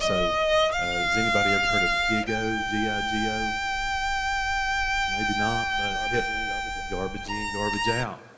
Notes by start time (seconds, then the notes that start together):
0.00 D#5
0.72 F5
2.26 G5
7.28 A#5